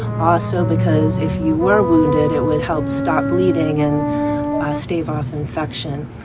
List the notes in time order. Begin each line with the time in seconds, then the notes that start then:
0.00 G#3
0.54 F#3
1.58 B3
2.70 C#4
3.75 D4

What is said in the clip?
also because if you were wounded, it would help stop bleeding and uh, stave off infection.